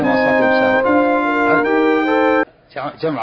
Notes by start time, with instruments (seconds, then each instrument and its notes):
0.00 tuba C4, trombone D#4, horn C5, trumpet G#5
0.41 trumpet G5
0.83 tuba D4, trombone F4, trumpet F5
1.24 horn A#4
1.63 tuba D#4, trombone G4, trumpet G5
2.04 trombone A4, horn C5